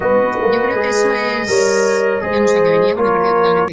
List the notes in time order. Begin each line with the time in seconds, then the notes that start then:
0.00 B3 F#4 B4 D#5
0.40 A#3
0.73 G#3 G#4
1.47 G3 A#4 C#5
2.21 G#3 G#4 C5
2.96 A#3 F4 A#4 C#5